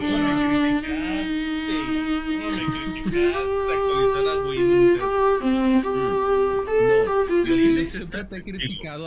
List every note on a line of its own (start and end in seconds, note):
0.00 0.82 D4
0.82 3.11 D#4
3.12 3.33 F4
3.33 4.56 G4
4.56 4.98 F4
5.00 5.40 G4
5.40 5.82 C4
5.83 6.66 G4
6.67 7.06 A4
7.06 7.27 G4
7.29 7.46 F4
7.46 7.88 E4